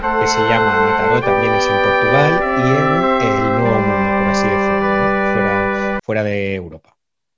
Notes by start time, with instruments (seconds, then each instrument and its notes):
0.00 bassoon A3, saxophone A4, trumpet C5, oboe F#5
1.21 bassoon B3, saxophone G4, trumpet D5, oboe G5
2.40 bassoon C4, oboe E5
3.02 trumpet C5
3.62 bassoon G3, oboe D5
4.81 trumpet B4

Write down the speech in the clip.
Que se llama Mataró, también es en Portugal y en el Nuevo Mundo, por así decirlo, ¿no? Fuera, fuera de Europa.